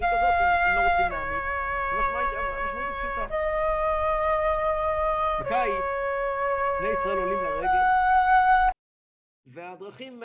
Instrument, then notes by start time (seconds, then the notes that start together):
flute
0.01 F5
1.10 C#5
3.29 D#5
5.43 C#5
7.61 F#5